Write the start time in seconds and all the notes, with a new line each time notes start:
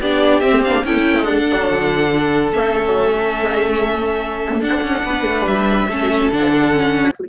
0.00 B3 D4 G4 D5
0.40 C4 E5
0.63 D4 F5
0.83 C#4 E4 A4 G5
1.24 D4 F#5
1.70 D3
2.51 A3 C#4 E5
4.60 D4 F#5
4.82 C#4
5.03 B3 B4
5.25 A3
5.46 G3 E5
5.88 A3 C#4 A4
6.31 D3 D4 F#5
6.72 C#4